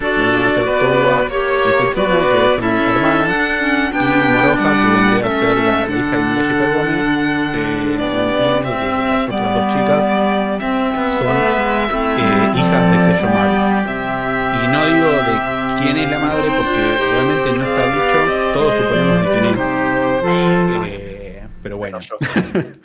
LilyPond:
<<
  \new Staff \with { instrumentName = "violin" } { \time 4/4 \tempo 4 = 92 d''2 cis''4 d''4 | e''4 fis''4 g''4 fis''4 | e''4 fis''2.~ | fis''16 d''4 e''4 d''4.~ d''16~ |
d''16 e''2. d''8.~ | d''4~ d''16 e''2~ e''8.~ | e''8 f''8 g''2 f''4 | dis''4 d''4 c''2 | }
  \new Staff \with { instrumentName = "oboe" } { \time 4/4 a'4 b'4 cis''4 b'4 | a'2 g'4 d''4 | a'1~ | a'16 g'2.~ g'8.~ |
g'4~ g'16 b'4 e'4 a'8.~ | a'16 g'2.~ g'8.~ | g'4 c''2 d''4~ | d''8 c''4 b'8 g'4 a'4 | }
  \new Staff \with { instrumentName = "clarinet" } { \time 4/4 fis'2 g'4 fis'4 | e'4 d'8 cis'8 d'2 | cis'4 d'2.~ | d'4~ d'16 c'4 b4.~ b16~ |
b16 c'4 b4 c'4.~ c'16~ | c'16 b4 c'2~ c'8.~ | c'8. d'16 dis'8 f'8 g'4 gis'8 g'8~ | g'8 gis'4 g'16 f'16 dis'4 f'4 | }
  \new Staff \with { instrumentName = "cello" } { \time 4/4 d'4 b4 ais4 b4 | cis'4 d'4 b4 g4 | a4 d2.~ | d16 b4 c'4 g4.~ g16~ |
g16 c'8 b8 a8 gis8 a8 g8 f8.~ | f16 g4 c2~ c8.~ | c4 c'8 d'8 dis'8 c'4 b8 | c'8 gis8 f8 g8 c4 f4 | }
>>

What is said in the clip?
vendrían a ser Towa y Setsuna, que son hermanas, y Moroha, que vendría a ser la, la hija de Inuyasha Kagome. Se entiende que las otras dos chicas son eh, hijas de Seyomaru. Y no digo de quién es la madre porque realmente no está dicho, todos suponemos de quién es. Sí. Eh, pero bueno, yo.